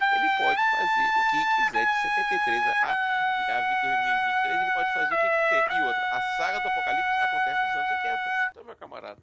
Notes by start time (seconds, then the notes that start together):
0.00 G5
0.56 A5
1.73 G#5
2.88 F#5
5.10 E5
5.69 F#5